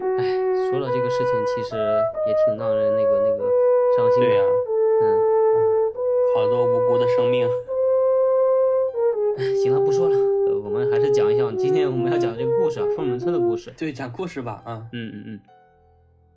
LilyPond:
\new Staff \with { instrumentName = "horn" } { \time 4/4 \tempo 4 = 141 fis'2 b'2 | e''4 dis''4 cis''2 | b'2. a'4~ | a'2 b'2~ |
b'2 c''2~ | c''4 ais'8 gis'8 g'2~ | g'4 gis'2 fis'4 | f'4 ais'4 gis'8 fis'8 f'4 | }